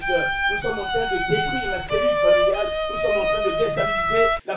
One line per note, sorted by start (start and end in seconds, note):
0.00 0.61 G5
0.61 1.88 F#5
1.89 2.52 D5
2.53 3.76 D#5
3.76 4.39 E5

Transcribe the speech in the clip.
sœurs, nous sommes en train de détruire la cellule familiale, nous sommes en train de déstabiliser la